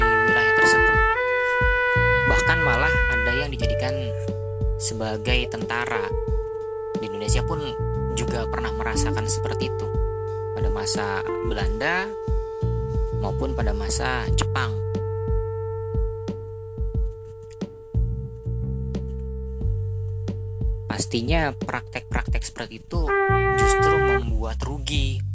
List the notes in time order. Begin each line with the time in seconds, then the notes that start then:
0.00 A4
1.15 B4
3.46 A4
23.07 G4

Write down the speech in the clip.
wilayah tersebut. Bahkan malah ada yang dijadikan sebagai tentara. Di Indonesia pun juga pernah merasakan seperti itu pada masa Belanda maupun pada masa Jepang. Pastinya praktek-praktek seperti itu justru membuat rugi